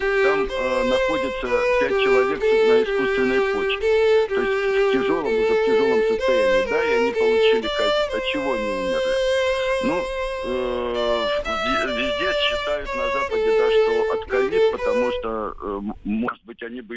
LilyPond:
\new Staff \with { instrumentName = "violin" } { \time 4/4 \tempo 4 = 126 g'4 c''2 b'4 | g'4 a'4 g'2 | a'4 g'2 a'4~ | a'4 c''4 ais'4 a'4 |
d''4 c''2.~ | c''2. d''4 | e''4 d''2 cis''4 | a'2 g'8 a'8 b'4 | }